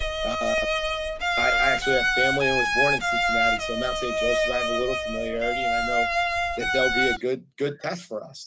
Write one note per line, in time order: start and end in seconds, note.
0.00 1.19 D#5
1.20 1.80 F5
1.81 2.40 F#5
2.40 3.00 G#5
3.00 3.58 F5
3.58 5.38 D#5
5.40 6.59 F5
6.59 7.17 F#5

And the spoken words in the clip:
Uh, I, I, actually have family and was born in Cincinnati, so Mount St. Joseph I have a little familiarity, and I know that they'll be a good good test for us.